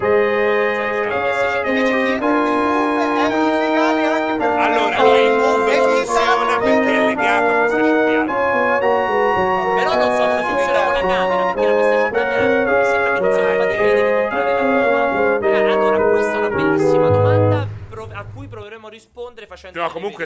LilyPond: <<
  \new Staff \with { instrumentName = "trumpet" } { \time 4/4 \tempo 4 = 109 dis''2 f''4 dis''4 | gis''2 g''2 | f''2. cis''4 | dis''4 f''4 fis''4 gis''4 |
ais''2 gis''2 | ais''4 gis''4 fis''4 f''4 | dis''2 f''2 | dis''8 cis''8 b'4 ais'8 gis'4. | }
  \new Staff \with { instrumentName = "horn" } { \time 4/4 c''2 cis''4 c''4 | ais'1~ | ais'4 c''2 ais'4~ | ais'8 a'8 ais'2 cis''4~ |
cis''8 b'8 cis''8 ais'8 dis''4 cis''4~ | cis''4 c''4 cis''2~ | cis''4 c''4 cis''4. c''8 | ais'4. gis'8 g'4 dis'4 | }
  \new Staff \with { instrumentName = "trombone" } { \time 4/4 gis'2.~ gis'8 g'8 | f'2 dis'2 | d'4 c'2 f'4 | dis'4 d'4 dis'4 f'4 |
fis'2. f'4 | fis'8 f'8 dis'4 ais'4 gis'4 | ais'4 gis'2 cis'4 | dis'2 cis'8 b4. | }
  \new Staff \with { instrumentName = "tuba" } { \time 4/4 gis2 cis'4 c'4 | d'2 dis'2 | ais4 a2 ais4 | c'4 ais4 dis'4 cis'8 b8 |
ais8 gis8 fis4 b4 cis'4 | fis4 gis4 ais8 c'8 cis'4 | fis4 gis4 cis'8 c'8 ais8 gis8 | g4 gis4 dis4 gis,4 | }
>>